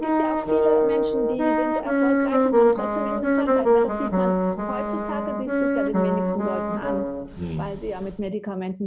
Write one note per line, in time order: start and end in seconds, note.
0.00 0.45 D#4
0.45 1.36 D#3
1.37 1.83 D#4
1.85 2.30 C#4
2.30 2.51 C4
2.51 2.74 A#3
2.76 3.21 G#3
3.21 3.44 C#4
3.46 3.63 C4
3.63 3.86 A#3
3.87 4.10 G#3
4.11 4.56 F#3
4.56 5.45 G#3
5.45 5.90 C#4
5.93 6.37 F#3
6.37 6.80 G#3
6.80 7.26 C#3